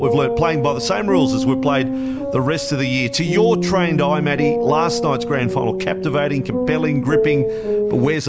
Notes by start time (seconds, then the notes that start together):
0.00 A#3
1.07 C4
2.17 C#4
3.25 F3
4.36 A#3
5.42 F#3
6.51 B3
7.08 A3
7.62 G#3